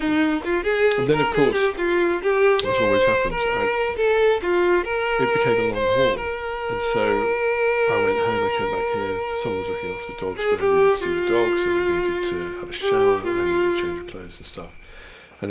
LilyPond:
\new Staff \with { instrumentName = "violin" } { \time 4/4 \tempo 4 = 136 dis'4 f'8 gis'4 ais'8 gis'8 g'8 | f'4 g'4 c''4. ais'8~ | ais'4 a'4 f'4 ais'4~ | ais'4 c''4 ais'2~ |
ais'1~ | ais'2.~ ais'8 gis'8 | g'4 f'2.~ | f'4 g'4 f'2 | }